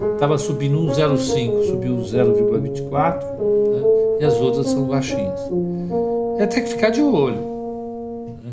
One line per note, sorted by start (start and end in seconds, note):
0.00 0.83 G#3
0.87 1.07 C#4
1.07 1.28 C4
1.28 1.46 A#3
1.46 1.65 G#3
1.65 2.07 F#3
2.13 2.54 G#3
2.54 2.95 C#3
2.95 3.38 C#4
3.38 3.80 G#3
3.80 4.23 A3
4.23 4.64 A#3
4.64 5.06 C4
5.09 5.49 C#4
5.49 5.89 F3
5.89 8.42 A#3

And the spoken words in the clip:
estava subindo 1,05, subiu 0,24, né? e as outras são baixinhas. É ter que ficar de olho. Né?